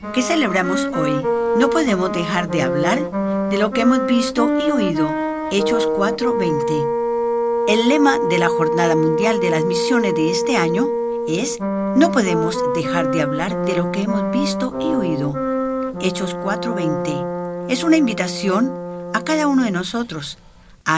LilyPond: \new Staff \with { instrumentName = "bassoon" } { \time 4/4 \tempo 4 = 97 gis4 cis'8 c'8 ais4 gis4 | f4 g4 c'4 d'4 | dis'4 dis4 ais2~ | ais1~ |
ais2~ ais8. g4 a16~ | a16 b8 c'4 f4 g4 c16~ | c8. c'4 f2~ f16~ | f1 | }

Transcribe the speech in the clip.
que celebramos hoy. No podemos dejar de hablar de lo que hemos visto y oído. Hechos 4:20. El lema de la Jornada Mundial de las Misiones de este año es No podemos dejar de hablar de lo que hemos visto y oído. Hechos 4:20. Es una invitación a cada uno de nosotros a